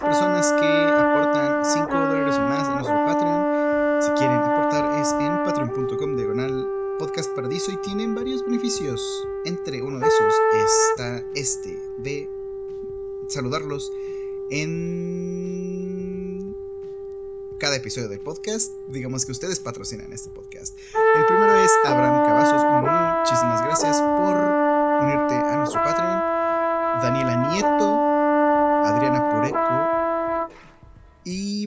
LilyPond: \new Staff \with { instrumentName = "trombone" } { \time 4/4 \tempo 4 = 63 d'2 cis'4 d'4~ | d'2 g'2~ | g'2~ g'8 a'4 g'8~ | g'1~ |
g'1~ | g'2 a'4 d'4 | e'4 d'2 e'4~ | e'4 d'2 e'4 | }